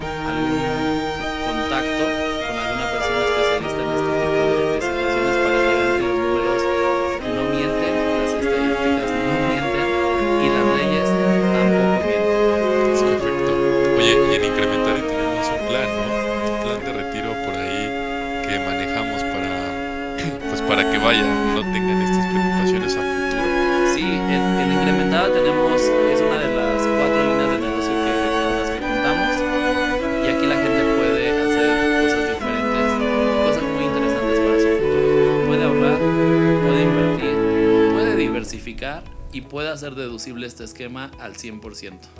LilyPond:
<<
  \new Staff \with { instrumentName = "violin" } { \time 4/4 \tempo 4 = 50 g''2 f''4 dis''4 | f''4 cis''4 dis''4 f''4~ | f''4 dis''2 cis''4 | dis''2 f''2~ |
f''4 fis''4 a''4 gis''4 | fis''4 b'4 e''4 fis''4 | g''8 fis''8 e''4 fis''4 e''8 d''8 | cis''4 b'2 a'4 | }
  \new Staff \with { instrumentName = "violin" } { \time 4/4 ais'4 dis''4. d''8 ais'4 | c''4 ais'4 gis'2 | cis''4. c''16 ais'16 c''4 gis'4~ | gis'8 ais'8 c''4 cis''2~ |
cis''2.~ cis''8 b'8 | ais'4 fis'4 b'4 cis''4 | b'4. a'4. b'4~ | b'8 a'4. gis'4 e'4 | }
  \new Staff \with { instrumentName = "viola" } { \time 4/4 dis'4 ais'4. gis'8 g'4 | f'2 dis'4 cis'8 dis'8 | f'4 ais'4 gis'8 fis'8 f'4 | dis'4 gis'2.~ |
gis'4 cis'4 fis'4. f'8 | cis'4 dis'4 e'2 | d'4 e'4 d'4 b4 | cis'8 e'8 fis'8 b8 e'8 d'8 cis'4 | }
  \new Staff \with { instrumentName = "cello" } { \time 4/4 dis4 dis'4 ais4 dis4 | a4 ais4 c'4 cis'8 c'8 | ais8 gis8 fis4 gis4 cis4 | c'8 ais8 gis4 cis'2~ |
cis'4 a8 gis8 fis4 cis'4 | fis4 b8 a8 gis4 a4 | b4 cis'4 d'4 gis4 | a4 d4 e4 a,4 | }
>>